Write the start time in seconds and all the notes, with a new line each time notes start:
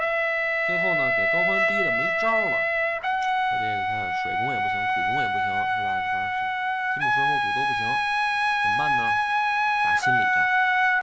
0.00 E5
3.03 F#5
7.00 G#5
10.01 F#5